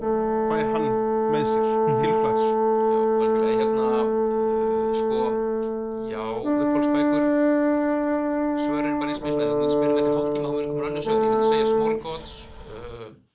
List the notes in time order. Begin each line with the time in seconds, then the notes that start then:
0.00 A3
6.42 D4
9.20 D3
11.04 A3